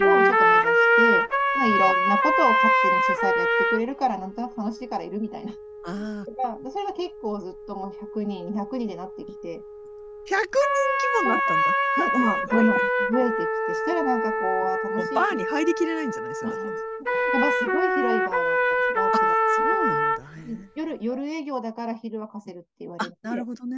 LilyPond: \new Staff \with { instrumentName = "trumpet" } { \time 4/4 \tempo 4 = 95 g'8 a'8 ais'4 cis''4. c''8~ | c''4 ais'4 gis'2~ | gis'1~ | gis'1~ |
gis'8. cis''2. b'16~ | b'8. a'2.~ a'16~ | a'2. b'4 | fis'4 b'4 a'2 | }